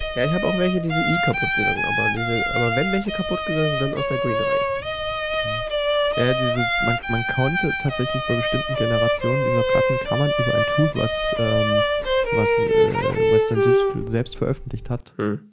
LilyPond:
\new Staff \with { instrumentName = "violin" } { \time 4/4 \tempo 4 = 137 dis''2 f''4 g''4 | gis''4 f''2 dis''4~ | dis''4 cis''2 dis''4~ | dis''4 d''4 dis''4 f''4 |
g''2 dis''2 | d''4 c''2 d''4~ | d''4 dis''4 d''4. c''8 | ais'4 a'8 ais'16 c''16 a'4 g'4 | }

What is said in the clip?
Ja, ich habe auch welche, die sind nie kaputt gegangen. Aber diese, aber wenn welche kaputt gegangen sind, dann aus der Green-Reihe. Okay. Ja, diese, man, man konnte tatsächlich bei bestimmten Generationen dieser Platten kann man über ein Tool, was, ähm, was äh, Western Digital selbst veröffentlicht hat, Hm.